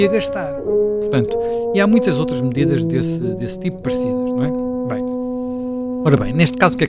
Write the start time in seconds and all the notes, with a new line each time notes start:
0.00 C#4
0.64 G#3
1.28 A#3
1.91 B3
2.56 E3
3.20 F#3
3.83 B3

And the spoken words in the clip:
ia gastar. Portanto, e há muitas outras medidas desse, desse tipo parecidas, não é? Bem, ora bem, neste caso o que é